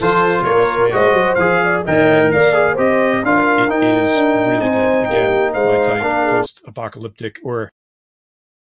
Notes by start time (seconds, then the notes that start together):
0.00 F3 F4 A4 C5
0.43 A#3 A#4 C#5
0.90 G#3 F#4 C5 D#5
1.12 F#3
1.34 F3 G#4 F5
1.64 D5
1.85 D#3 A#4 D#5 G5
2.31 A#3 D5 F5
2.53 G#4
2.73 C4 G4 C5 D#5
3.23 D4 F4 A#4 F5
3.68 D#4 G5
4.14 D4
4.60 C4 C5 G#5
5.05 A#3 G4 G5
5.52 G#3 C5 F5
6.00 A#3 D4 A#4
6.23 G#4